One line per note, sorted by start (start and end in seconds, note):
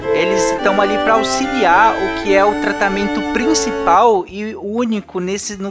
0.00 0.58 A3
0.00 0.57 E4
0.00 0.58 A4
0.00 0.58 C5
0.57 1.13 B3
0.57 1.14 D4
0.57 1.71 G4
0.57 1.14 D5
1.13 1.68 C4
1.13 1.42 C4
1.13 1.40 E5
1.40 1.67 D4
1.40 1.69 F5
1.67 2.24 C#4
1.67 2.24 E4
1.67 3.95 A4
1.67 2.26 G5
2.25 3.38 D4
2.25 3.39 D4
2.25 3.95 F#5
3.38 3.95 A3
3.38 3.95 C#4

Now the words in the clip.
Eles estão ali para auxiliar o que é o tratamento principal e único nesse no